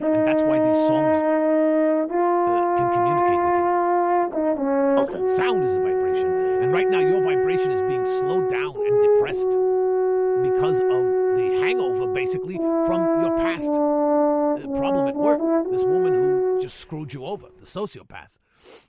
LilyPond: \new Staff \with { instrumentName = "horn" } { \time 4/4 \tempo 4 = 115 dis'1 | f'1~ | f'16 dis'8 cis'4 fis'2~ fis'16~ | fis'1~ |
fis'8. gis'4 fis'2~ fis'16~ | fis'1 | e'2 d'2 | cis'4 d'8 e'8 fis'2 | }